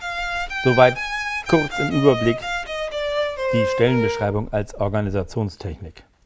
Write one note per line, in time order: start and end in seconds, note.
0.00 0.48 F5
0.49 0.95 G5
0.95 1.43 G#5
1.45 1.69 G5
1.70 1.90 F5
1.90 2.38 D#5
2.41 2.65 F5
2.66 2.90 D#5
2.91 3.36 D5
3.36 3.84 C5
3.85 4.33 A#4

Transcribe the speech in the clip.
Soweit kurz im Überblick die Stellenbeschreibung als Organisationstechnik.